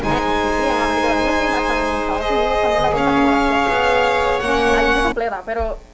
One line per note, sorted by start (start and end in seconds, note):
0.00 2.93 G#3
0.00 2.20 D#4
0.00 2.94 C5
0.00 2.20 G#5
2.20 4.40 G#4
2.20 2.93 D#5
2.93 3.66 C#4
2.93 5.12 C#5
2.93 4.39 F5
3.68 4.41 B3
4.39 5.12 A#3
4.39 5.12 C#4
4.39 5.12 F#5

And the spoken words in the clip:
¿no? Eh, sí, en América Latina y hasta en Estados Unidos también la cuentan como las top. La UP completa, pero